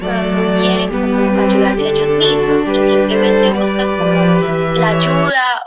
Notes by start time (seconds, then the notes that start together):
0.00 F#3 A3 A4 D5
0.88 G3 B3 G4 B4
1.31 C4
1.76 D3 D4 A4
2.23 F#4
2.65 G3 G4 B4
3.09 A4 C5
3.53 G4 B4 D5
3.97 F3
4.41 E3 E5
4.90 C#5